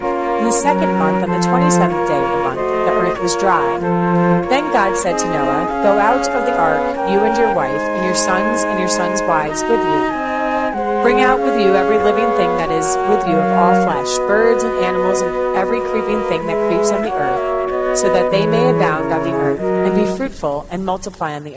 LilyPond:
<<
  \new Staff \with { instrumentName = "flute" } { \time 4/4 \tempo 4 = 95 ais'2 c''4 cis''4 | dis''4 cis''4 c''4 cis''4 | dis''4 f''2 g''4 | gis''2. ais''4 |
gis''4 fis''4 f''2 | fis''4 f''4 dis''2~ | dis''2 e''4 fis''8 e''8 | dis''4 cis''2 dis''4 | }
  \new Staff \with { instrumentName = "saxophone" } { \time 4/4 f'4 ais'4 a'4 ais'4 | c''4 ais'4 a'4 ais'4 | gis'2. ais'4 | c''2. dis''4~ |
dis''4 c''4 cis''2~ | cis''2 b'2~ | b'2. cis''4~ | cis''8 b'4. ais'8 gis'8 ais'4 | }
  \new Staff \with { instrumentName = "horn" } { \time 4/4 cis'2 f'2 | fis'4 f'2. | dis'4 cis'2. | dis'2. fis'4 |
dis'4 gis'2. | fis'4 ais'4 fis'2~ | fis'2 gis'4 fis'4~ | fis'4 gis'4 e'4 fis'4 | }
  \new Staff \with { instrumentName = "cello" } { \time 4/4 ais4 fis4 f4 ais4 | a4 ais4 f4 ais4 | c'4 cis'4 b4 ais4 | gis2. dis'4 |
c'4 gis4 cis'4 b4 | ais4 fis4 b2~ | b4 ais4 gis4 ais4 | b4 e4 cis4 fis4 | }
>>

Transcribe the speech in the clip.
In the second month, on the twenty seventh day of the month, the earth was dry. Then God said to Noah, Go out of the ark, you and your wife, and your sons and your sons' wives with you. Bring out with you every living thing that is with you of all flesh, birds and animals, and every creeping thing that creeps on the earth so that they may abound on the earth and be fruitful and multiply on the